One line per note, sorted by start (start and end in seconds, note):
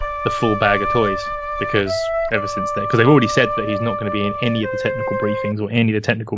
0.00 1.83 D5
1.85 2.31 E5
2.32 4.62 D5
4.62 5.52 C5